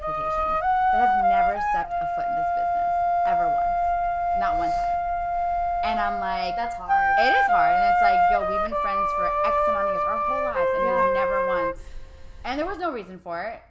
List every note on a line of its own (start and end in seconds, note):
0.00 0.61 D#5
0.61 1.22 F#5
1.22 1.52 F5
1.54 1.82 G#5
1.82 6.87 F5
6.87 7.47 G5
7.47 8.38 F5
8.38 8.69 D#5
8.70 10.54 D5
10.54 11.76 C5